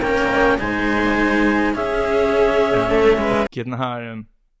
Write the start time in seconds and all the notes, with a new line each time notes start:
0.00 A#3 C#4 A#4 G5
0.58 G#3 D#4 C5 G#5
1.73 C#4 G#4 E5
2.88 A3 A4
3.17 G#3 B4